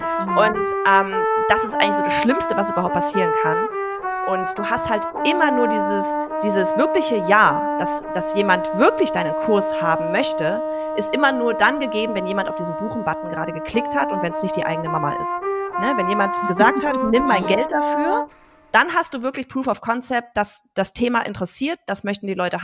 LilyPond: \new Staff \with { instrumentName = "trombone" } { \time 4/4 \tempo 4 = 105 e'8 f'8 g'4 a'4 d'4 | e'4 d'8 a'4 g'8 fis'4 | e'4 d'2 dis'4~ | dis'4 d'4 dis'2~ |
dis'1~ | dis'1 | d'4 dis'4 f'4 g'8 f'8~ | f'4 g'8 c'8 f'8 dis'8 d'4 | }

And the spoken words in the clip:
Mhm. Und ähm, das ist eigentlich so das Schlimmste, was überhaupt passieren kann. Und du hast halt immer nur dieses, dieses wirkliche Ja, dass, dass jemand wirklich deinen Kurs haben möchte, ist immer nur dann gegeben, wenn jemand auf diesen Buchen-Button gerade geklickt hat und wenn es nicht die eigene Mama ist. Ne? Wenn jemand gesagt hat, nimm mein Geld dafür, dann hast du wirklich Proof of Concept, dass das Thema interessiert, das möchten die Leute